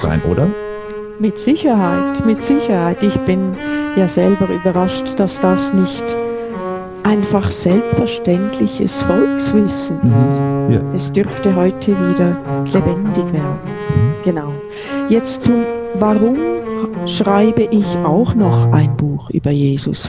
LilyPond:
\new Staff \with { instrumentName = "double bass" } { \time 4/4 \tempo 4 = 101 gis2. cis'4 | ais4 c'4 d'4 dis'4 | c'4 cis'4 ais4 fis4 | gis4 ais4 c'4 cis'4~ |
cis'4 cis2 c'4 | cis'4 cis8 dis8 f8 fis8 gis4~ | gis4 cis'8 c'8 ais4 c'8 ais8 | a8 f8 ais4 f4 ais,4 | }